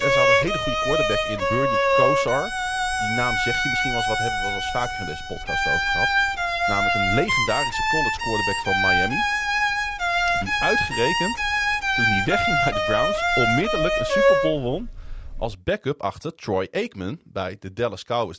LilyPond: \new Staff \with { instrumentName = "violin" } { \time 4/4 \tempo 4 = 132 cis''4 dis''2 cis''4~ | cis''4 fis''2.~ | fis''1 | g''2 f''2 |
c'''8 ais''8 a''4 ais''4 g''4 | gis''2 f''4 gis''4 | ais''4 gis''4 g''4 f''4 | dis''4 f''4 dis''4 cis''4 | }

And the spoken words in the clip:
En ze hadden een hele goede quarterback in Bernie Kosar. Die naam zeg je misschien wel eens wat, hebben we wel eens vaker in deze podcast over gehad. Namelijk een legendarische college quarterback van Miami. Die uitgerekend toen hij wegging bij de Browns, onmiddellijk een Super Bowl won als backup achter Troy Aikman bij de Dallas Cowboys.